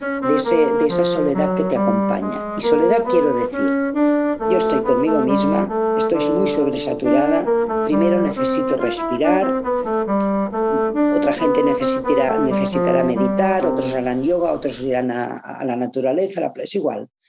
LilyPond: \new Staff \with { instrumentName = "bassoon" } { \time 4/4 \tempo 4 = 137 cis'8 c'8 ais4 f4 fis4 | g4 gis4 ais4 b4 | cis'4 d'4 a4 b8 a8 | g4 a4 d2 |
d'4 ais8 a8 g4 c'4 | f'8 e'8 d'8 c'8 b8 a8 g4 | a4 d'4 b4 c'8 b8 | a8 g8 f4 g4 c4 | }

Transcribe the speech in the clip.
de, ese, de esa soledad que te acompaña. Y soledad quiero decir, yo estoy conmigo misma, estoy muy sobresaturada, primero necesito respirar, otra gente necesitará, necesitará meditar, otros harán yoga, otros irán a, la naturaleza, es igual.